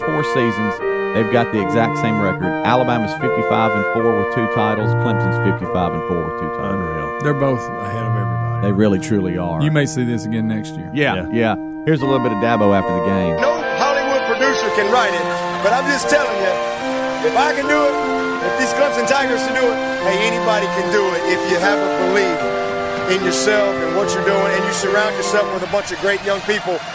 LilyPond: <<
  \new Staff \with { instrumentName = "trumpet" } { \time 4/4 \tempo 4 = 75 d''4 dis''4 f''4 g''4 | f''4 d''4 ais'4 d''4~ | d''2. g''4~ | g''2. ais''4~ |
ais''4 g''4 a''2 | g''2 f''4 g''4~ | g''4 a''2 f''4~ | f''4 e''4 d''2 | }
  \new Staff \with { instrumentName = "horn" } { \time 4/4 ais'1 | c''4 ais'4 f'4 ais'4~ | ais'1~ | ais'1 |
d''4 c''2~ c''8 d''16 e''16 | d''4 c''8 ais'8 a'4 d''4 | c''2. d''4~ | d''4 c''2 b'4 | }
  \new Staff \with { instrumentName = "trombone" } { \time 4/4 f'4 g'4 f'4 dis'4 | f'2 d'4 f'4~ | f'2. dis'4~ | dis'2. f'4~ |
f'8 g'16 f'16 e'4 f'2~ | f'4 e'4 f'2 | e'4 f'4. g'8 a'4 | g'2 a'4 g'8 f'8 | }
  \new Staff \with { instrumentName = "tuba" } { \time 4/4 ais4 g4 d4 dis4 | a4 ais4 ais,4 ais4~ | ais2 ais,4 dis4~ | dis2 dis'4 d'4 |
ais2 a8 g8 f4 | ais4 c'4 d'8 c'8 ais4 | c'4 f4 f'8 e'8 d'8 c'8 | b4 c'4 f4 g4 | }
>>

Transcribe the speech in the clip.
four seasons they've got the exact same record. Alabama's fifty five and four with two titles. Clemson's fifty five and four with two titles. Unreal. They're both ahead of everybody. They really truly are. you may see this again next year. yeah, Yeah. yeah, Here's a little bit of Dabo after the game. No Hollywood producer can write it, but I'm just telling you, if I can do it, if these Clemson Tigers can do it, hey, anybody can do it if you have a belief in yourself and what you're doing, and you surround yourself with a bunch of great young people